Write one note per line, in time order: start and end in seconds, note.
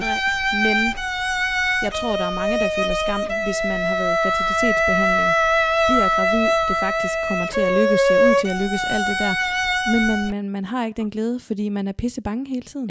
0.00 0.94 G5
0.96 1.90 F#5
1.91 3.29 D#5
3.29 7.50 E5
7.53 8.44 C#5
8.44 10.32 F#5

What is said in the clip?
Nej. Men Jeg tror, der er mange, der føler skam, hvis man har været i fertilitetsbehandling, bliver gravid, det faktisk kommer til at lykkes, ser ud til at lykkes, alt det der. Men man, man, man har ikke den glæde, fordi man er pisse bange hele tiden.